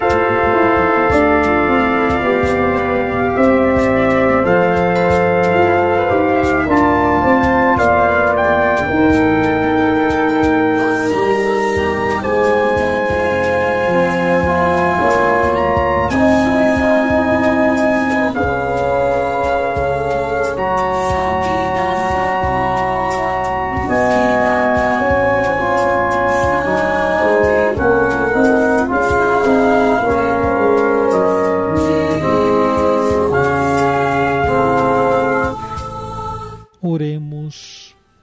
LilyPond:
<<
  \new Staff \with { instrumentName = "trumpet" } { \time 4/4 \tempo 4 = 54 f''2. e''4 | f''2 a''4 f''8 g''8~ | g''2 ais''4 gis''4~ | gis''2 ais''8 gis''4.~ |
gis''8 f''2 ais''4.~ | ais''4. gis''2~ gis''8~ | gis''4 fis''4 f''2 | dis''2 f''2 | }
  \new Staff \with { instrumentName = "horn" } { \time 4/4 c''4 d''2 c''4~ | c''2 ais'8 c''8 d''4 | ais'2. c''4~ | c''4. cis''4 dis''4.~ |
dis''8 cis''2.~ cis''8~ | cis''4. dis''4 cis''4.~ | cis''8 c''8 ais'4 gis'4 ais'4~ | ais'4 gis'2. | }
  \new Staff \with { instrumentName = "trombone" } { \time 4/4 a'2 g'2 | a'4. g'8 f'2 | dis'1~ | dis'8 c'8 f'4. dis'4.~ |
dis'8 gis'2 fis'4.~ | fis'2. f'4 | dis'4 cis'8 dis'8 f'8 dis'8 cis'4~ | cis'4 c'4 cis'4 c'4 | }
  \new Staff \with { instrumentName = "tuba" } { \time 4/4 f'8 e'8 d'8 c'8 b4 c'4 | f4 f'8 dis'8 d'8 c'8 ais4 | dis'2 g4 gis4~ | gis8 f4 ais4 c'4.~ |
c'8 cis'2 fis4.~ | fis4. b4 cis'4. | fis8 gis8 ais8 c'8 cis'8 c'8 ais8 gis8 | fis8 dis8 gis4 cis2 | }
>>